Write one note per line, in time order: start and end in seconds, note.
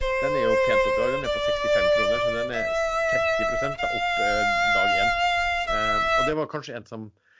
0.01 1.23 C5
1.23 2.50 D5
2.53 3.77 E5
3.77 5.66 F5
5.66 6.30 E5